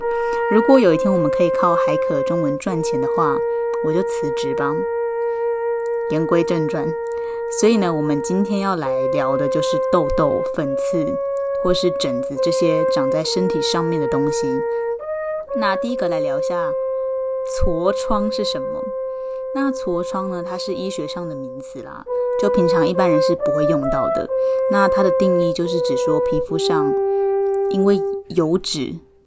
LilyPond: \new Staff \with { instrumentName = "horn" } { \time 4/4 \tempo 4 = 68 ais'4 c''2 ais'4~ | ais'1~ | ais'2 c''2 | cis''2 c''4 ais'4~ |
ais'4 dis''8 cis''8 c''2~ | c''1~ | c''4 b'4 c''8 d''8 e''8 c''8~ | c''4 b'4 g'2 | }